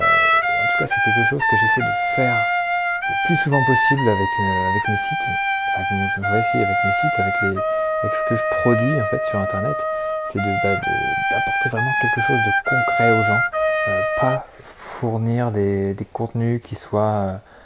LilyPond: \new Staff \with { instrumentName = "trumpet" } { \time 4/4 \tempo 4 = 133 e''4 f''4 g''4 a''4 | f''2~ f''8. g''4 a''16~ | a''8. ais''2 g''4~ g''16~ | g''4.~ g''16 f''2~ f''16~ |
f''8. dis''2.~ dis''16~ | dis''2. f''4 | g''2 gis''4 g''4 | f''2 dis''2 | }